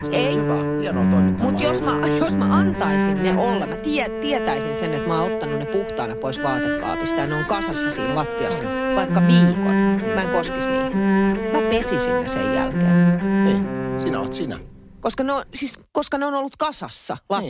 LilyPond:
\new Staff \with { instrumentName = "cello" } { \time 4/4 \tempo 4 = 132 d2 fis,4 g,8 b,8 | d4 g,4 g4 fis8 g8 | a1~ | a2 d'4 e'4 |
f'8 e'8 d'8 c'8 ais4 c'4 | f4 g4 a8 b8 c'4 | g4 a4 b4 c'4 | f4 g4 c2 | }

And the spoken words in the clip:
Se on hyvä, hienoa toimintaa Mutta jos mä, jos mä antaisin ne olla, mä tie, tietäisin sen, että mä oon ottanut ne puhtaana pois vaatekaapista ja ne on kasassa siinä lattiassa mm. Vaikka viikon. Mm. Mä en koskis niihin. Mä pesisin ne sen jälkeen. Niin, sinä oot sinä. Koska ne on, siis, koska ne on ollut kasassa niin.